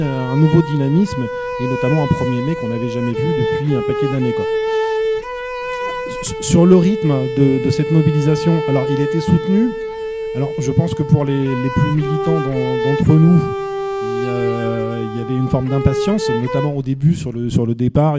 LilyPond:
\new Staff \with { instrumentName = "violin" } { \time 4/4 \tempo 4 = 115 ais'2 b'2~ | b'2 a'4 gis'4 | a'2 b'2 | a'1~ |
a'1~ | a'2 b'4 g'4 | a'4 g'2.~ | g'2 gis'4 a'8 b'8 | }